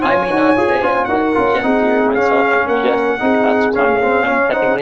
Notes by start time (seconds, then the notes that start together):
0.00 C#4 F4 C#5 G#5
0.29 D#4 F#4
0.56 F4 G#4
0.80 C#4 F4 C5
1.04 D#4 F#4 A#4 F#5
1.34 C#4 F4
1.62 C4 D#4 G#4
2.14 C#4 F5
2.66 A#3 A#4 F#5
3.19 C4 D#4 G#4
3.73 C#4 F5
4.00 C4
4.25 C#4 C#5
4.51 D#4 C5 F#5